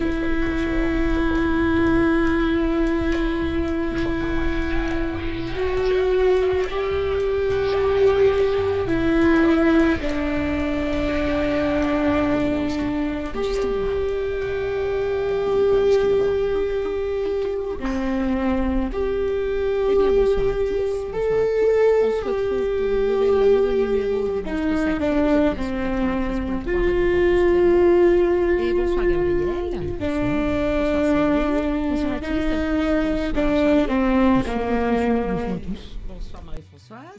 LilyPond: \new Staff \with { instrumentName = "viola" } { \time 4/4 \tempo 4 = 54 e'1~ | e'4 fis'4 g'2 | e'4 d'2. | g'1 |
c'4 g'2 a'4 | g'2 dis'8 d'8 c'4 | f'2. d'4~ | d'4 dis'4 d'8 c'8 ais4 | }